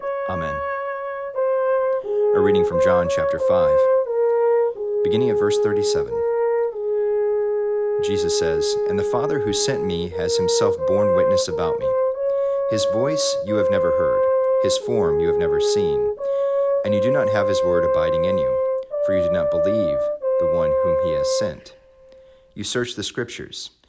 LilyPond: \new Staff \with { instrumentName = "horn" } { \time 4/4 \tempo 4 = 89 cis''2 c''4 gis'4 | c''8 cis''8 c''4 ais'4 gis'4~ | gis'4 ais'4 gis'2~ | gis'2. ais'4 |
c''4 ais'8 c''8 cis''2 | c''2 gis'2 | cis''4 c''2. | d''2 c''2 | }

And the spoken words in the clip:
Amen. A reading from John chapter 5, beginning at verse 37. Jesus says, And the Father who sent me has himself borne witness about me. His voice you have never heard, his form you have never seen, and you do not have his word abiding in you, for you do not believe the one whom he has sent. You search the Scriptures,